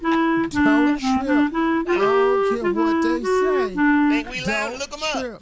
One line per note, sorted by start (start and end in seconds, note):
0.00 0.49 E4
0.52 0.99 D4
0.99 1.23 C4
1.25 1.49 D4
1.50 1.85 E4
1.85 1.97 F4
1.97 2.58 G4
2.61 2.73 F4
2.73 3.20 E4
3.20 3.69 F#4
3.74 4.23 D4